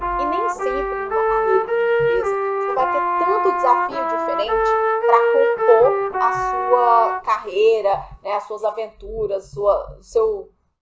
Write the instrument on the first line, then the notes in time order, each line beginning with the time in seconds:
trombone
0.00 F4
0.59 G4
1.10 A4
1.67 A#4
2.22 G4
2.79 F4
3.91 E4
4.47 A4
5.01 A#4
5.57 A4
5.83 G4
6.13 F#4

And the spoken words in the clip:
E nem sempre em uma carreira, em uma empresa, você vai ter tanto desafio diferente para compor a sua carreira, né, as suas aventuras, sua, seu,